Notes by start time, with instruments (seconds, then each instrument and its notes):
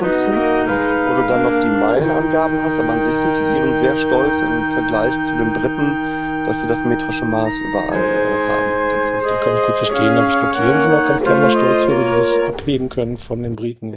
0.00 double bass B3, clarinet D#4 D#5, flute F#4
0.34 double bass A#3
0.66 double bass G#3, flute B4, clarinet F5
1.30 double bass A#3, clarinet D4, flute A#4
1.98 double bass D#3, clarinet D#4 G5
7.44 clarinet A#5
7.90 double bass G#3, flute C5, clarinet G#5
9.22 clarinet G#4 D#5
9.88 double bass C#4, flute C#5, clarinet F5
10.53 double bass A#3, clarinet C#4 F#5
10.87 clarinet D#4
11.22 double bass A3, clarinet F4 F5, flute C5
11.53 clarinet D#5
11.86 double bass A#3, flute A#4, clarinet C#5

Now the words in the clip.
und zu, wo du dann noch die Meilenangaben hast, aber an sich sind die Iren sehr stolz im Vergleich zu den Briten, dass sie das metrische Maß überall äh, haben, Das tatsächlich. kann ich gut verstehen, aber ich glaube, die Iren sind auch ganz gerne mal stolz, wenn sie sich abheben können von den Briten.